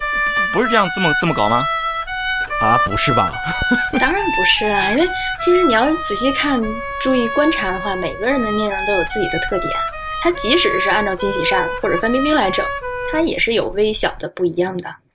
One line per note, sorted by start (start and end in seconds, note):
0.00 0.60 D5
0.63 0.83 E5
0.83 1.25 F#5
1.25 2.06 E5
2.06 2.47 F#5
2.49 2.89 D5
2.89 3.31 E5
3.32 3.92 F#5
3.92 4.12 G5
4.15 4.56 A5
4.56 4.97 G#5
4.98 5.38 F#5
5.38 5.79 E5
5.79 6.61 D#5
6.61 8.27 C#5
8.29 8.70 D#5
8.70 9.09 G#5
9.09 9.51 F#5
9.51 9.91 E5
9.91 10.33 D#5
10.34 11.16 C#5
11.18 11.80 B4
11.82 12.02 C#5
12.02 12.41 D#5
12.41 12.81 C#5
12.81 13.23 B4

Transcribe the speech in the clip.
不不是这样这么这么搞吗？啊，不是吧？当然不是啊，因为其实你要仔细看、注意观察的话，每个人的面容都有自己的特点。他即使是按照金喜善或者范冰冰来整，他也是有微小的不一样的。